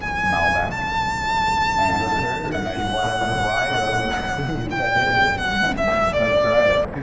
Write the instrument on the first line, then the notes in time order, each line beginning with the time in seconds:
violin
0.00 G#5
0.70 A5
2.51 F#5
4.70 G5
5.37 F#5
5.77 E5
6.12 D5